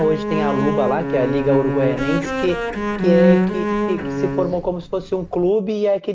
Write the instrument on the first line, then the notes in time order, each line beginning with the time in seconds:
cello
0.00 G#3
0.99 C#3
1.97 C#4
2.25 C4
2.48 A#3
2.74 G#3
2.99 F#3
3.48 G#3
4.01 C#3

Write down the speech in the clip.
Hoje tem a Luba lá, que é a Liga Uruguaianense, que, que é que, que, que, se formou como se fosse um clube e é que